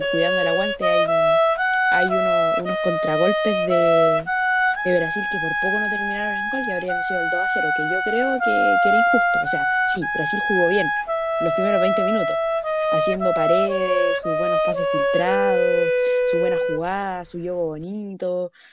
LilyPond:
\new Staff \with { instrumentName = "clarinet" } { \time 4/4 \tempo 4 = 114 cis''4. dis''8 e''4 fis''4 | e''4 dis''2 e''4 | fis''4 gis''2.~ | gis''4 fis''2. |
f''2 fis''4 gis''4~ | gis''4 e''2. | dis''4 e''4 cis''4 dis''4 | cis''4 b'2. | }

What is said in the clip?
y cuidando el aguante. Hay, hay uno- unos contragolpes de, de Brasil que por poco no terminaron en gol y habrían sido el 2 a 0, que yo creo que, que era injusto. O sea, sí, Brasil jugó bien los primeros 20 minutos, haciendo paredes, sus buenos pases filtrados, sus buenas jugadas, su juego bonito,